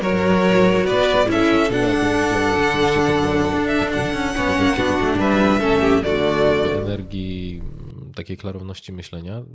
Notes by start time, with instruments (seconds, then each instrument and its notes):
0.00 cello F#3, viola F#4, violin A#4 C#5
0.85 cello B3, violin B4 D5
1.25 cello C#4, viola E4, violin A4 E5
1.70 cello D4, viola D4, violin F#5
2.56 cello D3
3.51 cello D4
3.67 violin E5
3.92 violin F#5
4.13 cello C#4
4.34 cello B3, viola C#4, violin C#5
4.56 cello A#3
4.76 cello B3, viola D4, violin F#4
5.00 cello A3
5.18 cello G3, violin B4 E5
5.60 cello A3, viola C#4, violin A4
5.80 violin G4
6.03 cello D3, viola A3, violin F#4 D5